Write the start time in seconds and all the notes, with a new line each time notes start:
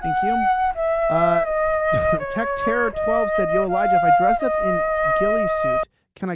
0.00 F#5
0.75 E5
1.44 D#5
2.19 C#5
2.92 D#5
3.68 F5
4.38 D#5